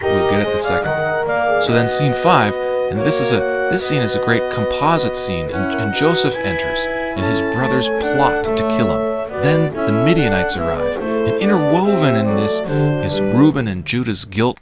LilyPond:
<<
  \new Staff \with { instrumentName = "clarinet" } { \time 4/4 \tempo 4 = 142 dis''4. f''8 fis''4 f''4 | dis''2. cis''4 | fis''4 dis''2.~ | dis''4 fis''2 gis''4~ |
gis''4 a''4. gis''8 fis''4 | e''2 d''4 e''4 | fis''4 e''8 d''8 c''4 d''4 | e''4 d''4 c''4 b'4 | }
  \new Staff \with { instrumentName = "horn" } { \time 4/4 ais'4 c''8 d''8 dis''4 d''4 | dis''4 b'2 cis''4~ | cis''4 b'2.~ | b'4. ais'8 b'2~ |
b'4 a'4 cis''4 d''4 | cis''2 b'4 a'4~ | a'4 b'4 a'4. g'8~ | g'4 a'4 g'8 fis'8 g'4 | }
  \new Staff \with { instrumentName = "horn" } { \time 4/4 g'4 gis'4 ais'4. gis'8 | fis'1~ | fis'1~ | fis'4 e'4 fis'4 e'4~ |
e'2 a'2~ | a'2 fis'4 e'4 | d'4 b4 e'4 d'4 | c'4. a8 d'2 | }
  \new Staff \with { instrumentName = "double bass" } { \time 4/4 dis'4 gis4 dis4 ais4 | b2. ais4~ | ais4 b2.~ | b4 cis'4 dis'4 e'4~ |
e'4 cis'4 a4 d'4 | a2 b4 cis'4 | d'4 gis4 a4 b4 | c'4 fis4 d4 g4 | }
>>